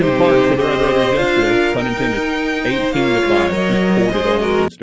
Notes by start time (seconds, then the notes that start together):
0.00 C3 D#4 G4 C5
0.56 C4 G4 C5 D#5
1.15 D4 F4 F5
1.46 A#4
1.75 D#4 G5
2.68 C5
2.91 A#3 F4 C#5 F5
3.25 G#3
3.49 F#3 A#4 D#5
4.10 G#3 G#4 C5
4.40 F#4 A#4